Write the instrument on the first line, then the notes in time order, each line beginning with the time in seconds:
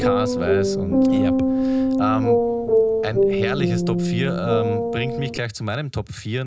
tuba
0.00 B3
0.45 G3
0.90 C4
2.23 A#3
2.67 A3
3.14 G3
3.58 F3
4.45 A#3